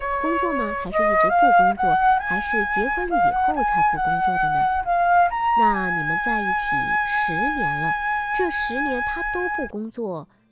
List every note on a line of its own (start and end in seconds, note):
0.00 0.87 C#5
0.91 1.29 D#5
1.29 1.73 F5
1.76 2.19 F#5
2.19 3.07 G#5
3.09 3.30 F5
3.30 3.53 F#5
3.55 3.95 G#5
3.95 4.83 F#5
4.84 5.29 F5
5.30 5.73 A#5
5.73 9.70 G#5